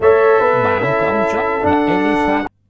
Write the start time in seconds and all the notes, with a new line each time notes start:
0.00 A3 A4 C#5 E5
0.39 B3 B4
0.79 C#4 E4 A4
1.61 D4 F#5